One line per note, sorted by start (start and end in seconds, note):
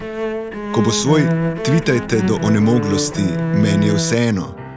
0.00 0.51 A3
0.53 1.05 G#3
1.05 1.57 E3
1.57 1.83 A3
1.83 2.09 G#3
2.10 2.36 F#3
2.36 2.58 E3
2.58 3.10 D3
3.14 4.15 E3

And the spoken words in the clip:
Ko bo svoj tvitajte do onemoglosti, meni je vseeno,